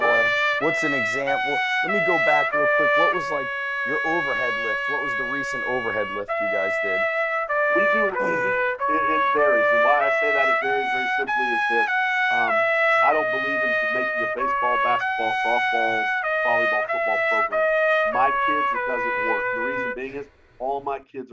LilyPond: \new Staff \with { instrumentName = "trumpet" } { \time 4/4 \tempo 4 = 96 d''4 e''4 fis''4 e''4 | d''4 cis''2.~ | cis''2 e''2 | d''4 b'4 cis''4 d''4 |
e''4 fis''4 gis''4 fis''4 | e''4 dis''2 cis''4 | fis''2 dis''4 e''4 | dis''4 cis''4 b'2 | }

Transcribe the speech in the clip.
uh, what's an example? Let me go back real quick. What was like your overhead lift? What was the recent overhead lift you guys did? We do, we do. It, it varies, and why I say that it varies very simply is this: um, I don't believe in making a baseball, basketball, softball, volleyball, football program. My kids, it doesn't work. The reason being is all my kids